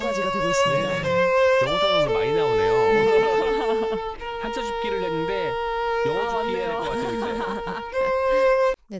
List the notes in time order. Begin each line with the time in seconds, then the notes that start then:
0.00 C#5
1.03 C5
1.66 D5
2.07 A4
4.19 A#4
7.92 C5